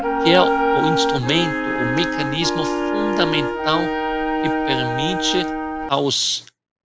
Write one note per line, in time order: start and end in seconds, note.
0.00 1.19 A#3
0.00 1.18 C#4
0.00 1.20 A#4
0.00 1.19 G5
1.20 2.38 C4
1.20 2.40 D#4
1.20 2.39 G#4
1.20 3.55 G#5
2.38 3.52 D4
2.38 3.57 F4
2.38 5.89 A#4
3.52 5.87 D#4
3.52 5.89 D#4
3.52 5.89 G5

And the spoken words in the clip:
que é o instrumento, o mecanismo fundamental que permite aos